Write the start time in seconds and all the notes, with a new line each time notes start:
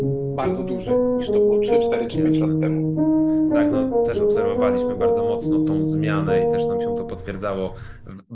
0.00 C#3
0.43 F#3
0.87 B3
1.26 G#3
1.67 A#3
2.13 D#3
2.96 D#4
3.50 D4
3.72 C4
3.91 A#3
4.14 G#3
4.34 A#3
4.55 B3
4.99 A#3
5.41 D#3
6.27 A#3